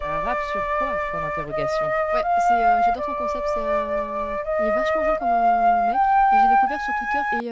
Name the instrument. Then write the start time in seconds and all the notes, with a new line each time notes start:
flute
0.00 D5
1.48 D#5
2.22 F5
2.97 D5
4.44 D#5
5.19 F5
5.93 G5
6.67 G#5